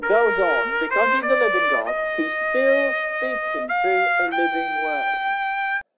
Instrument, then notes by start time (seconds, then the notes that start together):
trumpet
0.02 A#4
0.90 C5
1.22 D5
1.85 D#5
3.68 F5
4.31 G5